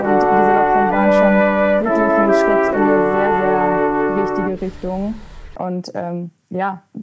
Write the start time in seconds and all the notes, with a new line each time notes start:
0.00 D3 D4 F#4 F#5
0.91 G3 B4 D5
1.83 C#3 E4 A4 E5
2.27 G4
2.72 D3 D4 F#4 A4